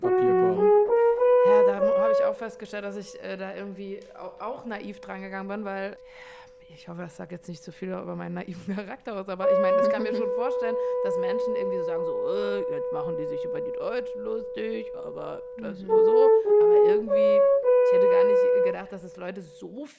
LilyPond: \new Staff \with { instrumentName = "horn" } { \time 4/4 \tempo 4 = 102 fis'4 gis'8 ais'8 b'4 cis''4 | b'1~ | b'1~ | b'1 |
cis''4 b'2.~ | b'1~ | b'2. a'4 | gis'4 cis''4 b'2 | }